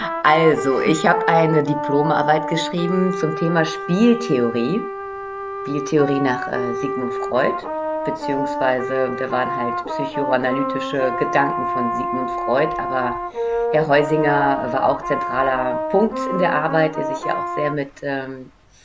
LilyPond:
\new Staff \with { instrumentName = "trombone" } { \time 4/4 \tempo 4 = 108 e'8 f'8 g'4 a'4 d'4~ | d'4 g'2.~ | g'2~ g'8. fis'4 g'16~ | g'4~ g'16 f'8 dis'4 d'4 g'16~ |
g'8. f'4 dis'8 d'8 c'4 f'16~ | f'1 | ais4 dis'2 f'4 | dis'4 c'4 cis'8 dis'8 f'4 | }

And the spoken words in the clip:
Also, ich habe eine Diplomarbeit geschrieben zum Thema Spieltheorie. Spieltheorie nach äh, Sigmund Freud, beziehungsweise da waren halt psychoanalytische Gedanken von Sigmund Freud, aber Herr Heusinger war auch zentraler Punkt in der Arbeit, der sich ja auch sehr mit ähm,